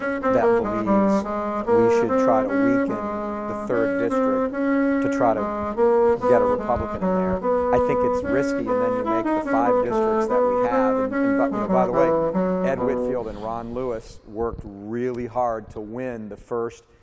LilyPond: \new Staff \with { instrumentName = "bassoon" } { \time 4/4 \tempo 4 = 146 cis'8 c'8 ais8 gis8 g4 gis4 | ais4 c'4 cis'4 gis4~ | gis4 cis'4 c'4 cis'4~ | cis'4 gis4 ais4 b4 |
gis4 fis4 b2 | cis'4 b4 e'8 dis'8 cis'8 b8 | a4 b4 c'4 cis'4 | gis8 fis8 e4 fis4 b,4 | }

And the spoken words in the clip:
that believes we should try to weaken the third district to try to get a Republican in there. I think it's risky, and then you make the five districts that we have. And, and you know, by the way, Ed Whitfield and Ron Lewis worked really hard to win the first